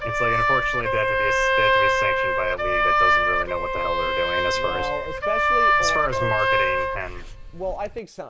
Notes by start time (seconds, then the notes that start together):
0.00 D5
0.84 C5
2.57 D5
3.47 C5
5.21 D5
6.10 C5